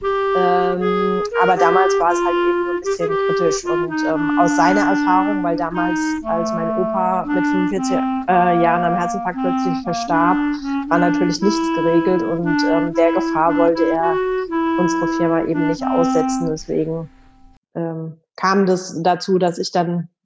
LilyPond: \new Staff \with { instrumentName = "clarinet" } { \time 4/4 \tempo 4 = 116 g'4. gis'4 ais'8 g'4 | f'4. g'16 gis'16 g'4 f'8 dis'8 | d'2. dis'4 | a2 d'4 c'4 |
ais2 c'4 ais8 d'8~ | d'8 cis'8 d'4 e'2 | d'4 e'4 d'8 e'8 fis'4 | e'2 d'8 c'4. | }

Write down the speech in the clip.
Ähm, aber damals war es halt eben so ein bisschen kritisch und ähm, aus seiner Erfahrung, weil damals, als mein Opa mit 45 äh, Jahren am Herzinfarkt plötzlich verstarb, war natürlich nichts geregelt und ähm, der Gefahr wollte er unsere Firma eben nicht aussetzen. Deswegen ähm, kam das dazu, dass ich dann